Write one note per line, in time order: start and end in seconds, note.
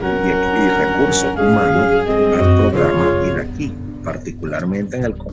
0.00 1.36 F#3
0.00 2.05 C#4
0.00 1.36 A#4
0.00 1.35 F#5
1.35 1.70 G#3
1.35 2.38 G#4
1.35 2.03 F5
1.72 2.06 F#3
2.05 2.38 G#3
2.05 2.72 C4
2.05 2.72 D#5
2.38 2.72 F#2
2.38 2.73 F#4
2.72 3.41 C#3
2.72 3.40 G#3
2.72 3.43 F4
2.72 3.40 C#5